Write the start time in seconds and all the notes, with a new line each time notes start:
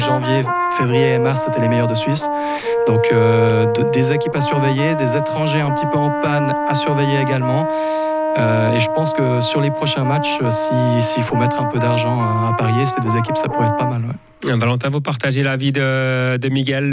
0.00 D4
0.21 D#4
0.46 F4
0.89 A#3
1.32 D#4
2.19 D4
2.61 A#3
4.37 D4
4.76 D#4
5.67 D4
7.39 D#4
10.00 D4
10.42 D#4
11.32 D4
11.76 D#4
12.18 F4
12.61 F#4
13.07 F4
13.26 D#4
13.51 D4